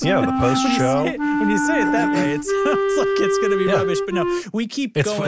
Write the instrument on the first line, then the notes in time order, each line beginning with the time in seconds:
clarinet
0.00 C4
1.14 D4
2.44 G4
4.08 F4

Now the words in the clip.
Yeah, the post when show. it, when you say it that way, it sounds like it's going to be Yeah. rubbish. But no, we keep It's- going.